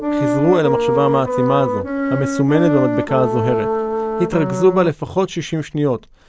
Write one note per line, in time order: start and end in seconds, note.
0.00 0.61 D4
0.61 1.22 A#3
1.24 1.83 B3
1.83 2.44 C#4
2.47 3.07 D4
3.07 4.29 A3
4.30 4.91 F#3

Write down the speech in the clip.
חזרו אל המחשבה המעצימה הזו, המסומנת במדבקה הזוהרת. התרכזו בה לפחות 60 שניות,